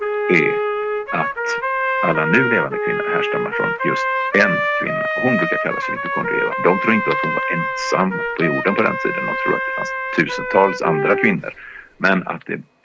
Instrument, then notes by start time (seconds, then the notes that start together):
trumpet
0.00 G#4
1.06 C#5
1.36 A#4
1.61 C5
2.14 A#4
2.71 G#4
3.50 A#4
3.79 C5
4.31 D5
4.86 D#5
5.69 C#5
5.82 C5
5.96 C#5
6.23 A#4
6.50 C5
8.10 A#4
8.40 D#5
8.64 C5
10.27 B4
10.84 G4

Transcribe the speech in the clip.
är att alla nu levande kvinnor härstammar från just en kvinna. Hon brukar kallas för mitokondrieva. De tror inte att hon var ensam på jorden på den tiden. De tror att det fanns tusentals andra kvinnor. Men att det